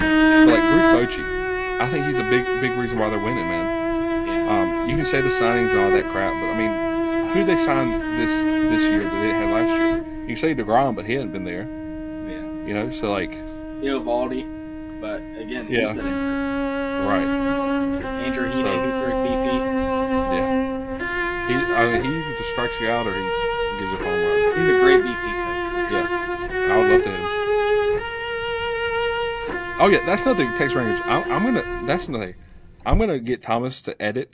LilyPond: \new Staff \with { instrumentName = "cello" } { \time 4/4 \tempo 4 = 60 dis'8 e'8 fis'2 e'4~ | e'4 fis'4 e'2 | dis'4 e'4 dis'2~ | dis'1 |
cis'2 c'2~ | c'4 f'4 ais'2 | gis'8 fis'8 f'4. fis'8 gis'4 | ais'4. f'2~ f'8 | }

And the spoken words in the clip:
But like Bruce Bochy, I think he's a big big reason why they're winning, man. Yeah. Um, you can say the signings and all that crap, but I mean, who they signed this this year that they didn't have last year? You can say Degrom, but he hadn't been there. Yeah, You know, so like, Yeah, Valdi, but again, he's Yeah. right? Yeah, Andrew Heaney, So- who throws BP. Yeah. He, I mean, he either strikes you out or he gives you a home run. He's a great BP coach for sure. Yeah. I would love to hit him. Oh yeah, that's another thing. Text Rangers. I'm, I'm gonna. That's another thing. I'm gonna get Thomas to edit.